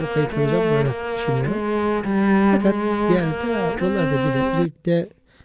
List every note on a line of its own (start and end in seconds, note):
0.00 0.29 A#3
0.31 0.86 A3
0.86 1.44 A#3
1.45 2.04 G#3
2.04 2.60 G3
2.60 3.19 G#3
3.19 3.78 A#3
3.79 4.65 C4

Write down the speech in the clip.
o kayıtları hocam kurarak düşünüyorum. Fakat yani ta oralarda bile özellikle